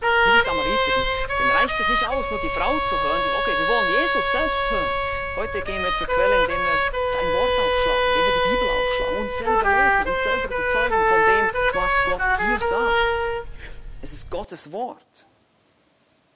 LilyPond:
\new Staff \with { instrumentName = "oboe" } { \time 4/4 \tempo 4 = 143 ais'4 c''2 cis''4 | dis''4 cis''2.~ | cis''1~ | cis''4. dis''4 b'4 cis''8~ |
cis''8 b'2.~ b'8~ | b'2~ b'8 a'8 g'4 | c''4 b'4 a'4. b'8 | cis''4 fis'8 gis'8 ais'2 | }